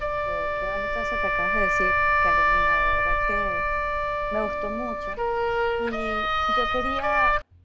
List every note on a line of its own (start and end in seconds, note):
0.00 5.17 D5
5.17 5.91 A#4
5.91 7.02 D#5
7.02 7.39 D5